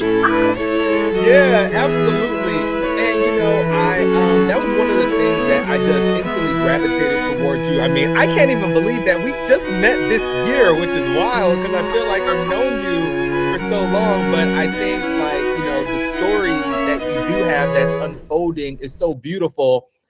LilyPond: <<
  \new Staff \with { instrumentName = "violin" } { \time 4/4 \tempo 4 = 106 a'8 b'8 cis''4 dis''4 e''4~ | e''4 cis''4 b'4 a'4 | b'4 cis''4 dis''4 e''4 | fis''4 gis''2.~ |
gis''4 fis''4 gis''2 | ais''2 gis''2 | fis''1 | gis''8 fis''4 e''8 dis''4 cis''4 | }
  \new Staff \with { instrumentName = "violin" } { \time 4/4 e'4 a'2 gis'4 | b'4. a'4 gis'8 fis'4 | e'2 a'4 b'4~ | b'1~ |
b'2 dis''4 cis''4~ | cis''2.~ cis''8 b'8 | ais'2 b'2~ | b'4 cis''4 b'2 | }
  \new Staff \with { instrumentName = "viola" } { \time 4/4 cis'8 d'8 e'4 fis'4 b4 | e'2~ e'8 d'8 cis'4 | b4 a8 b8 fis'4 b16 e'8.~ | e'8 dis'8 e'2.~ |
e'4 fis'2 f'4 | fis'2. f'4 | cis'2 dis'8 e'8 fis'8 dis'8 | e'8 dis'8 cis'4 dis'4 gis'4 | }
  \new Staff \with { instrumentName = "cello" } { \time 4/4 a,4 a8 gis8 fis4 e4 | gis4 a4 e4 fis4 | gis4 a4 fis4 gis8 e8 | b4 e2. |
e'4 dis'4 b4 cis'4 | fis8 gis8 ais8 b8 cis'4 cis4 | fis2 b8 cis'8 dis'8 b8 | e'4 ais4 b4 e4 | }
>>